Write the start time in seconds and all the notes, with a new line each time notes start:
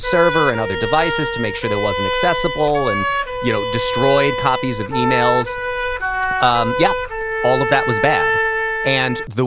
0.03 B4
0.53 A#4
1.61 B4
2.73 C#5
3.25 B4
4.90 A4
5.45 B4
6.00 F#4
6.53 B4
7.09 A4